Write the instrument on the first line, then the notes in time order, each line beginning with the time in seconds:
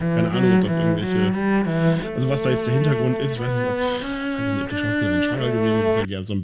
cello
0.00 E3
0.32 F#3
0.67 E3
1.01 F#3
1.33 G3
1.65 E3
2.02 A3
3.37 B3
4.01 C#4
4.70 D4
5.37 A3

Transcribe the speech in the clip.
Keine Ahnung, ob das irgendwelche, also was da jetzt der Hintergrund ist, ich weiß nicht, ob, weiß ich nicht, ob die Schauspielerin schwanger gewesen ist, das ist ja gerne so ein